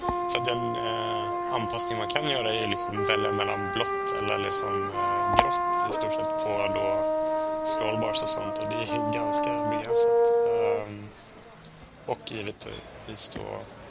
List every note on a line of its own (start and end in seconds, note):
0.00 2.94 F4
2.94 4.91 G4
4.91 5.90 F4
5.92 8.86 D#4
8.86 9.84 D4
9.84 10.82 A#3